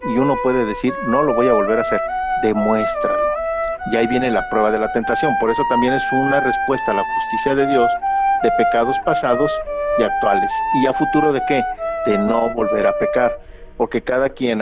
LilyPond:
\new Staff \with { instrumentName = "flute" } { \time 4/4 \tempo 4 = 143 b'2 cis''4 d''4 | e''4 fis''4 e''4 d''4 | e''4 fis''2. | g''4 ais''4 g''2 |
a''2 f''4 g''4 | f''4 g''8 f''8 dis''4 d''4 | g''4 a''4 g''4 fis''4 | e''2 d''2 | }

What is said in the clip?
Y uno puede decir, no lo voy a volver a hacer. Demuéstralo. Y ahí viene la prueba de la tentación. Por eso también es una respuesta a la justicia de Dios de pecados pasados y actuales. ¿Y a futuro de qué? De no volver a pecar, porque cada quien